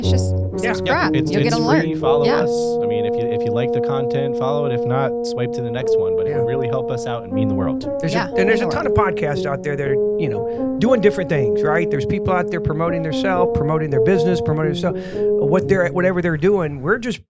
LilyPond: \new Staff \with { instrumentName = "tuba" } { \time 4/4 \tempo 4 = 119 fis,4 fis4 dis8 d8 dis4 | ais1~ | ais2.~ ais8 a8~ | a8 ais2 c'4 cis'8~ |
cis'8 ais4 gis4 fis4 gis8~ | gis8 ais8 c'8 cis'4 gis4.~ | gis4. cis'8 c'8 ais4 a8 | ais4 f8 fis8 gis4 cis4 | }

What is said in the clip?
It's just Yeah. Yeah, subscribe. it's, You'll it's get an alert. Follow Yeah. us. I mean, if you if you like the content, follow it. If not, swipe to the next one. But it Yeah. would really help us out and mean the world. There's Yeah, a, and there's a anywhere. ton of podcasts out there that are, you know, doing different things, right? There's people out there promoting their self, promoting their business, promoting their stuff, what they're whatever they're doing. We're just